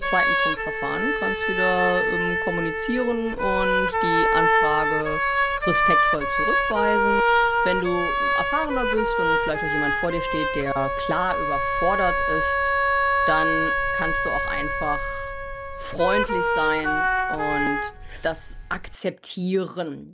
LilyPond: \new Staff \with { instrumentName = "oboe" } { \time 4/4 \tempo 4 = 107 cis''4 a'2.~ | a'2 b'4 a'4~ | a'4 cis''4 d''4 cis''4 | ais'2 cis''4. b'8 |
ais'4 gis'4 c''4 cis''4~ | cis''1~ | cis''1~ | cis''8 b'8 ais'4 fis'4 gis'4 | }